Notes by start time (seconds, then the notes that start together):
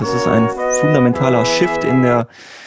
0.00 A#3 C#4 F#4 C#5
0.54 B3 D#5
1.12 E3 G#4 E5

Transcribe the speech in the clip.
Das ist ein fundamentaler Shift in der,